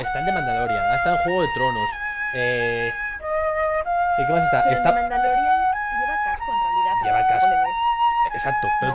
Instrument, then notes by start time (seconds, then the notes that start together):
flute
0.02 F#5
0.66 F5
1.27 A#5
1.91 G#5
3.19 D#5
3.84 F5
5.09 F#5
5.72 G#5
6.39 A#5
7.02 F#5
7.64 A#5
8.29 G#5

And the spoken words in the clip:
Está en The Mandalorian, ha estado en Juego de Tronos. Eh. ¿Y qué más está? Pero está... en The Mandalorian lleva casco, en realidad. Lleva casco. le ves. Exacto, pero ¿No?